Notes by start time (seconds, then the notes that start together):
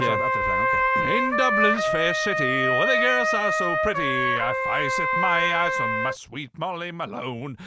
0.00 C5
1.31 D5
1.75 D#5
3.94 C#5
4.39 C5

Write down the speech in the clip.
vers og ett refreng. Ok. In Dublin's fair city, where the girls are so pretty, I fasten my eyes on my sweet Molly Malone.